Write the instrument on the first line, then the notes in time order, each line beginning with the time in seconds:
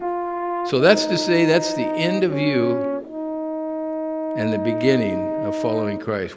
horn
0.00 F4
0.77 D#4
2.26 C#4
3.04 D#4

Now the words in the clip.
So that's to say, that's the end of you and the beginning of following Christ.